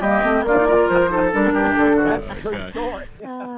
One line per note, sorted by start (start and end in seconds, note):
0.00 0.22 G3
0.00 0.22 A#3
0.00 0.44 G4
0.00 0.44 D#5
0.22 0.42 A3
0.22 0.43 C4
0.42 0.86 A#3
0.42 0.56 D4
0.42 0.67 F4
0.42 0.88 D5
0.56 0.67 D#4
0.67 1.08 F4
0.67 1.10 A#4
0.88 1.33 F3
0.88 1.32 C5
1.08 1.30 D#4
1.08 1.53 A4
1.32 1.52 G3
1.32 2.19 D4
1.32 1.75 A#4
1.52 1.74 G2
1.52 1.96 G4
1.75 2.20 D3
1.75 2.19 A4
1.96 2.18 F#4